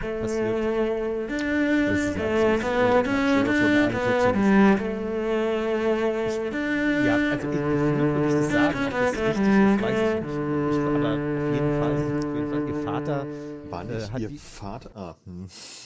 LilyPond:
\new Staff \with { instrumentName = "cello" } { \time 4/4 \tempo 4 = 138 a2. d'4~ | d'4 a4 b4 cis'4 | d'4 b4 g4 a4~ | a2. d'4~ |
d'4 d2~ d8 d'8 | cis'8 b8 a8 g4 a4 d8~ | d1~ | d1 | }